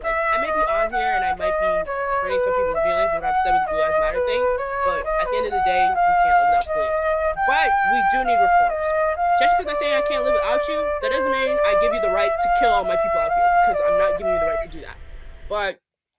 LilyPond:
\new Staff \with { instrumentName = "flute" } { \time 4/4 \tempo 4 = 131 e''4 dis''8 e''8 fis''4 dis''4 | cis''4 b'4 e''4 fis''4 | dis''4 b'4 cis''4 dis''8 b'8 | fis''4 f''4. dis''4. |
g''2 f''4 dis''4 | f''4 d''2. | c''4 d''4 e''4 f''4 | e''4 f''4 d''4 e''4 | }